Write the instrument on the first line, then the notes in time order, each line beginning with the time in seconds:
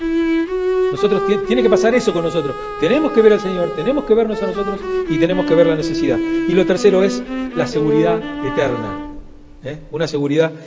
viola
0.00 E4
0.47 F#4
0.95 G4
1.44 F#4
1.91 G#4
4.32 A4
4.54 G4
4.81 F#4
5.06 E4
5.30 D4
5.80 E4
6.75 B3
7.26 C4
7.51 B3
7.72 A3
8.21 D4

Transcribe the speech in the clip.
Nosotros tiene que pasar eso con nosotros. Tenemos que ver al Señor, tenemos que vernos a nosotros y tenemos que ver la necesidad. Y lo tercero es la seguridad eterna. ¿Eh? una seguridad